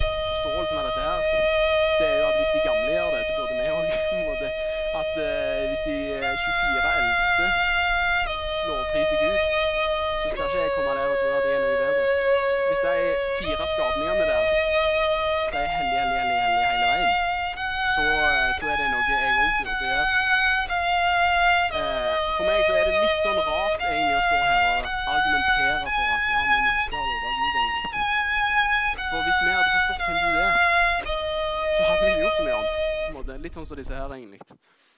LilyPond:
\new Staff \with { instrumentName = "violin" } { \time 4/4 \tempo 4 = 58 dis''1~ | dis''2 f''2 | dis''2 cis''2~ | cis''4 dis''2 f''4~ |
f''4 fis''4 gis''4 fis''4 | f''4 dis''2 f''4 | fis''4 gis''4 ais''4 gis''4 | fis''4 f''4 dis''2 | }